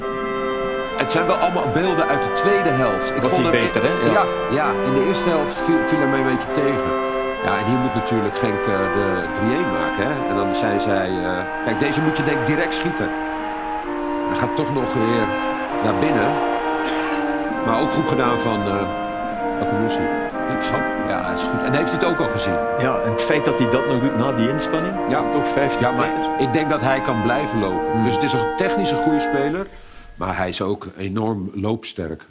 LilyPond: <<
  \new Staff \with { instrumentName = "flute" } { \time 4/4 \tempo 4 = 65 e''4 f''4 g''8 f''8 e''4 | d''2 c''4 e''4 | fis''4 g''2 f''4 | g''2~ g''8 gis''8 ais''4 |
gis''4 f''4 g''2 | f''2 dis''2 | d''2 dis''4 f''4 | g''4 gis''4 g''4 f''4 | }
  \new Staff \with { instrumentName = "oboe" } { \time 4/4 c''2 d''4. c''8~ | c''4 b'4 g'4 c''4~ | c''4 d''4 c''4. ais'8~ | ais'1 |
c''4 ais'2 c''4~ | c''4 ais'8 gis'8 g'4 f'4~ | f'4 ais'4. a'8 ais'4~ | ais'4 c''4 ais'4. gis'8 | }
  \new Staff \with { instrumentName = "clarinet" } { \time 4/4 g'4 a'4 g'4. a'16 ais'16 | a'4 g'8 f'8 e'4 g'4 | a'4 g'8 f'8 dis'4 f'4 | dis'2. f'4 |
dis'4 f'4 dis'2~ | dis'4 d'4 dis'4 c'4 | ais4 f'4 dis'4 f'4 | dis'2. d'4 | }
  \new Staff \with { instrumentName = "bassoon" } { \time 4/4 c'4 a4 b4 c'4 | f4 g4 c4 c'4 | a4 b4 c'4 d'4 | dis'4 dis4 dis'4 d'4 |
c'4 d'4 dis'8 d'8 c'8 ais8 | gis4 ais4 c'4 a4 | ais2 c'4 d'4 | dis'4 gis4 ais2 | }
>>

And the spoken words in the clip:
Het zijn wel allemaal beelden uit de tweede helft. Ik Was vond hij hem beter, hè? Ja. Ja. Ja, in de eerste helft viel, viel hij mij een beetje tegen. Ja, en hier moet natuurlijk Genk eh, de 3-1 maken. Hè? En dan zijn zij... eh, Kijk, deze moet je denk ik direct schieten. Hij gaat toch nog weer naar binnen. Maar ook goed gedaan van uh, Akamoussi. Dit van? Ja, is goed. En heeft hij het ook al gezien? Ja, en het feit dat hij dat nog doet na die inspanning, Ja. toch 50 Ja, maar meter. ik denk dat hij kan blijven lopen. Dus het is een technisch een goede speler. Maar hij is ook enorm loopsterk.